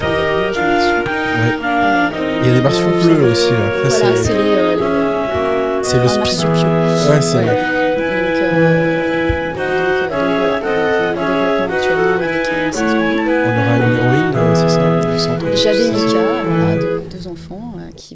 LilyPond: <<
  \new Staff \with { instrumentName = "clarinet" } { \time 4/4 \tempo 4 = 113 dis''4 f''4 g''4 f''4 | dis''2 cis''2 | dis''4 e''2 dis''4 | e''2 fis''4 gis''4~ |
gis''2 fis''4 e''4 | fis''4 e''4 fis''4 gis''4 | fis''8 gis''16 a''16 gis''4 fis''4 e''4~ | e''4 b'4 cis''4 b'4 | }
  \new Staff \with { instrumentName = "clarinet" } { \time 4/4 ais'1~ | ais'4 a'4 ais'2 | gis'2 fis'2 | gis'2 b'2~ |
b'2 c''4 cis''4 | dis''4 cis''4 b'8 a'8 b'4 | cis''4 b'4. fis'8 gis'4~ | gis'4 b'4 a'4. gis'8 | }
  \new Staff \with { instrumentName = "viola" } { \time 4/4 g'4 f'4 dis'4 d'4 | dis'4 f'2 fis'4 | dis'4 cis'2 b4~ | b2 dis'4 e'4~ |
e'2 fis'4 gis'4 | a'4 gis'4 fis'4 e'8 dis'8 | e'4. cis'8 dis'4 b4~ | b4 e'2. | }
  \new Staff \with { instrumentName = "double bass" } { \time 4/4 dis'4 d'4 dis'4 ais4 | c'4 f4 ais2 | c'4 cis'4 ais4 b4 | e2 b4 e'4 |
e4 e'4 dis'4 cis'4 | c'4 cis'4 dis'4 e'4 | a4 b4 b,4 e4~ | e4 gis4 a4 e4 | }
>>